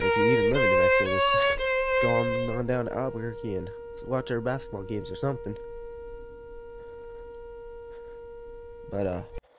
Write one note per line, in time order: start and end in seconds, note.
0.00 0.52 A#4
0.54 1.05 C5
1.05 1.57 C#5
1.58 2.61 C5
2.61 9.38 A#4